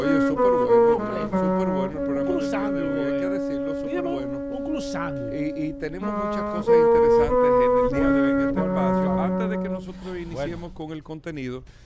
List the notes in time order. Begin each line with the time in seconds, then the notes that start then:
0.00 C#4
0.35 B3
0.67 A#3
0.96 G#3
1.31 F#3
1.91 C#4
6.00 G#3
6.65 A#3
7.27 B3
7.90 C#4
8.55 F#3